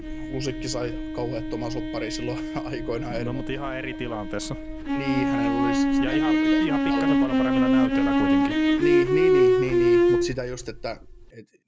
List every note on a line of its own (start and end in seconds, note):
0.00 4.85 D#4
4.86 6.07 C#4
6.07 6.67 D#4
6.67 7.28 C#4
7.29 7.89 C4
7.89 8.49 C#4
8.49 8.79 D#4
8.80 9.06 F4
9.06 9.66 F#4
9.70 10.30 F4